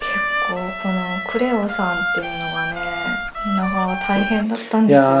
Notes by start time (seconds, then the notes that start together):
0.00 D5
0.55 E5
1.68 F5
2.22 G5
2.75 F5
3.34 E5
3.61 D5
3.87 G5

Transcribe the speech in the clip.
結構このクレオさんっていうのがねなかなか大変だったんいですよね。